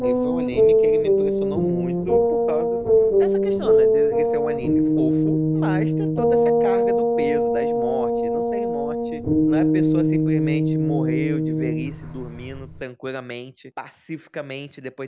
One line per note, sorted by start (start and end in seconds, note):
0.00 0.51 B3
0.55 1.03 A3
1.03 1.55 G3
1.55 2.07 F3
2.08 2.85 A#3
2.85 3.10 A3
3.10 3.62 G3
3.64 4.11 A3
4.11 4.62 A#3
4.63 6.16 D#3
6.16 9.23 A#3
9.26 11.82 D#3